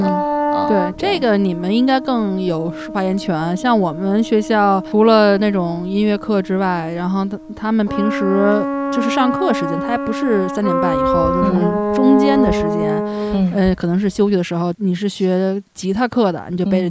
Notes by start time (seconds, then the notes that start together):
0.00 D4
0.91 D#4
7.87 C#4
10.61 C4
11.56 G#3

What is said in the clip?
嗯，啊，对，这个你们应该更有发言权。像我们学校，除了那种音乐课之外，然后他他们平时就是上课时间，他还不是三点半以后，就是嗯。中间的时间，嗯。呃，可能是休息的时候，你是学吉他课的，你就背着嗯。